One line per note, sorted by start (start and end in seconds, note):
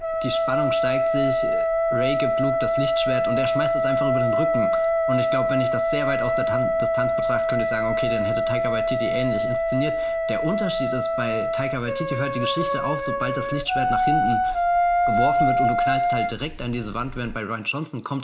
0.00 11.82 E5
11.85 13.64 C#5
13.64 14.53 F#5
14.53 16.35 F5